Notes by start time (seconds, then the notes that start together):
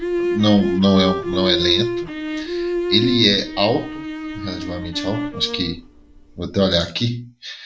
0.00 F4
0.40 D#4
0.59 F4
0.83 G4
1.23 F4
2.07 D#4
2.46 F4
3.29 D#4
4.92 D4
5.32 A#3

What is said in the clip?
não, não, é, não é lento. Ele é alto, relativamente alto. Acho que vou até olhar aqui.